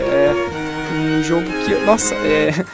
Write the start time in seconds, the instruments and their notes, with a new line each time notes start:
0.00 cello A#3, viola F4, violin A#4 C#5
0.51 cello D#3, viola D#4, violin F#5
1.01 cello D#4
1.46 cello C4, violin G#4 G#5
1.97 cello G#3, violin C5 F#5